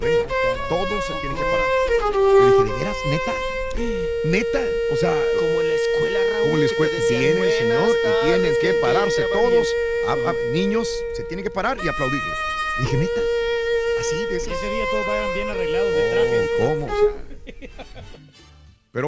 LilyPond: \new Staff \with { instrumentName = "viola" } { \time 4/4 \tempo 4 = 112 ais'8 c''8 cis''4. c''4 ais'16 gis'16 | g'4 c''2 ais'4~ | ais'1~ | ais'1~ |
ais'1~ | ais'2 dis''2 | ais'2. c''4~ | c''4 ais'2~ ais'8 gis'8 | }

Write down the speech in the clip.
venga. Ah, caray. Todos se tienen que parar. Yo dije, ¿de veras? ¿Neta? ¿Neta? O sea... Como en la escuela, Raúl. Como en la que te escuela decían, viene el "Buenas señor y tienen que que pararse entraba bien". todos. A- a- niños se tienen que parar y aplaudirle. Dije, ¿neta? Así de Y esas. ese día todos vayan bien arreglados de traje. dijo. ¿cómo? O sea. Pero